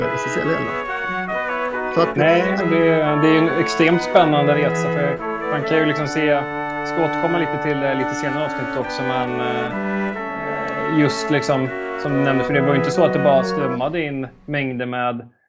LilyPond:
<<
  \new Staff \with { instrumentName = "trumpet" } { \time 4/4 \tempo 4 = 139 e''2 fis''4 dis''8 cis''8 | b'4 e''2 cis''4 | fis''2 e''2 | cis''8 d''8 e''4 fis''2~ |
fis''1~ | fis''8 g''4 fis''4 e''4.~ | e''1 | dis''4 e''4 dis''4 cis''4 | }
  \new Staff \with { instrumentName = "trumpet" } { \time 4/4 b'4 cis''2 b'4 | fis'4 e'8 fis'8 gis'4 a'4 | cis''4 b'8 fis'8 gis'2 | e'4 a'2.~ |
a'1~ | a'8 b'4 fis'4 b'4 a'8~ | a'2. fis'4~ | fis'4 gis'4 fis'4. e'8 | }
  \new Staff \with { instrumentName = "trombone" } { \time 4/4 gis'2 fis'4. e'8 | dis'8 cis'8 b4 e'2~ | e'4 dis'4 b2 | a8 b8 cis'4 d'2~ |
d'1~ | d'2.~ d'8 cis'8~ | cis'1 | b2. ais4 | }
  \new Staff \with { instrumentName = "cello" } { \time 4/4 e'8 dis'8 cis'8 b8 ais8 fis8 b4~ | b8 a8 gis4 fis8 e8 a4~ | a4 b4 e2 | a2 d2~ |
d2~ d8 d'4 cis'8~ | cis'8 b4 a4 g4 a8~ | a2. ais4 | b4 e4 fis2 | }
>>